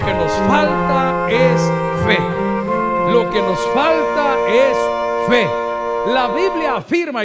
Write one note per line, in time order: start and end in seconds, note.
0.00 0.33 G#3
0.00 0.67 D#4
0.00 1.30 G#4
0.00 3.33 C5
0.34 0.64 G3
0.64 1.30 F3
0.64 1.32 F4
1.30 1.98 E3
1.30 2.65 G4
1.30 1.96 A#4
1.98 2.32 F3
1.98 2.31 A4
2.31 2.65 G3
2.31 2.64 A#4
2.65 2.97 A3
2.65 6.82 F4
2.65 3.31 C5
2.97 3.30 F3
3.31 6.82 A#3
3.31 6.81 A#4
3.31 6.82 D5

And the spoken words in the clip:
que nos falta es fe. Lo que nos falta es fe. La Biblia afirma